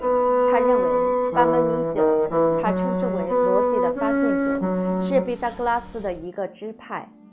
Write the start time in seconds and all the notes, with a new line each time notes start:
0.00 B3
1.31 E3
1.95 D#3
2.29 E3
2.64 F#3
3.27 B3
3.94 C#4
4.60 F#3